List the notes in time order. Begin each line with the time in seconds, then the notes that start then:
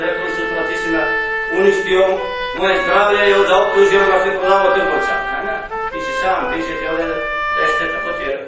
0.00 A4
2.16 B4
2.62 C#5
3.07 B4
3.51 A4
4.40 G4
5.69 A4
5.91 C5
6.39 B4
6.58 C5
7.00 D5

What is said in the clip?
rekli sutra ti si me uništio moje zdravlje je da optuži onoga što je prodavao trgovca. A ne, ti si sam, piše ti ovdje da je šteta, ko će,